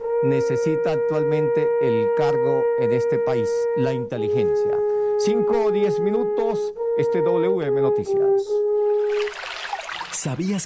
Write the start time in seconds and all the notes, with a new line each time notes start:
0.00 A#4
4.14 G#4
6.75 A#4
7.61 G#4
8.04 G4
8.45 G#4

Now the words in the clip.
necesita actualmente el cargo en este país, la inteligencia. Cinco o diez minutos, este WM Noticias. ¿Sabías